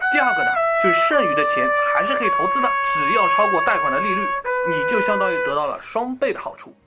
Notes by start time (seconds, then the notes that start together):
0.00 F#5
0.55 E5
1.11 D5
2.22 C#5
4.44 B4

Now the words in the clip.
第二个呢，就是剩余的钱还是可以投资的，只要超过贷款的利率，你就相当于得到了双倍的好处。